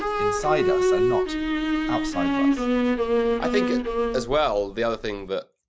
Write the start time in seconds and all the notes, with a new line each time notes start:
0.00 G#4
0.43 F#4
1.26 D#4
2.12 C#4
2.57 B3
2.97 A#3
3.41 B3
3.85 A#3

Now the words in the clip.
inside us and not outside of us. I think as well, the other thing that